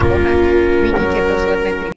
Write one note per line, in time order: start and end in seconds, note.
0.00 0.94 A#3
0.00 1.92 C#4
0.00 0.96 F4
0.00 1.92 A#4
0.97 1.92 F#3
0.97 1.92 A#4